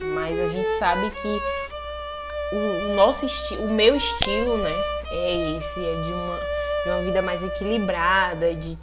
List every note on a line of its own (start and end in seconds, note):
0.00 0.27 F#4
0.30 0.55 G#4
0.55 0.83 A4
0.83 1.11 B4
1.13 1.69 C#5
1.69 3.92 D5
3.92 4.20 A#4
4.21 4.46 C5
4.46 5.02 D5
5.04 5.60 D#5
5.60 8.68 D5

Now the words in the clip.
mas a gente sabe que o, nosso estilo, o meu estilo, né, é esse, é de uma, de uma vida mais equilibrada, de